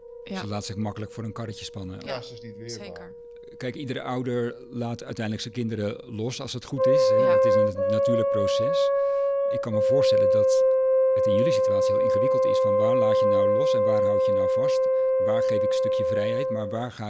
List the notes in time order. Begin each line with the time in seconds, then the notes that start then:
0.00 A#4
6.76 C5
7.75 C#5
9.70 C5